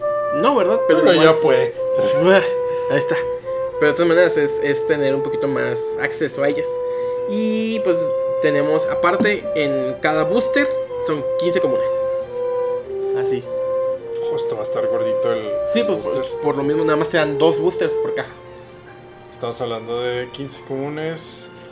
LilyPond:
\new Staff \with { instrumentName = "horn" } { \time 4/4 \tempo 4 = 105 d''4 c''4 ais'4 c''4 | b'2 c''8 b'8 a'4~ | a'2. b'4~ | b'4. c''2~ c''8~ |
c''8 d''4 c''4. b'8 c''8~ | c''4. b'4 g'4 c''8~ | c''8 ais'4 c''4. d''4 | c''8 ais'8 a'4 gis'4 a'4 | }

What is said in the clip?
No, ¿verdad? Pero igual- ya puede. Ahí está. Pero de todas maneras es, es tener un poquito más acceso a ellas. Y pues tenemos aparte en cada booster son 15 comunes. Así. Justo va a estar gordito el, Sí, el pues por, booster. por lo mismo nada más te dan dos boosters por caja. Estamos hablando de 15 comunes